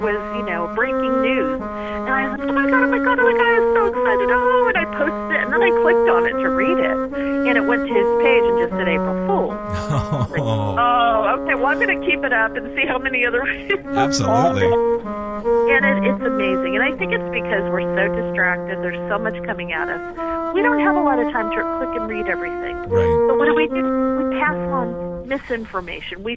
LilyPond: \new Staff \with { instrumentName = "bassoon" } { \time 4/4 \tempo 4 = 76 gis4 c'4 gis4 cis'4 | ais4 b4 gis4 ais4 | c'4 cis'4 ais4 fis4 | gis4 cis2.~ |
cis4. cis'8 c'8 ais8 gis8 ais8 | g8 c'4 f2~ f8~ | f4 f'8 e'8 d'4 e'4 | f'4 ais4 c'4 f4 | }